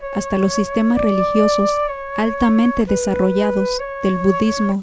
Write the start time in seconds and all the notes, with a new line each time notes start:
0.00 C#5
0.94 D5
1.87 C#5
2.87 B4
3.78 C#5